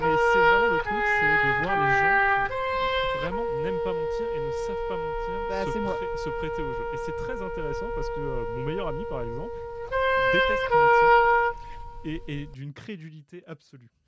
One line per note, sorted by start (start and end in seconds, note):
0.00 0.82 A#4
0.85 1.67 G#4
1.67 2.49 G4
2.50 3.30 C5
3.30 9.87 A#4
9.90 10.70 C5
10.70 11.52 A#4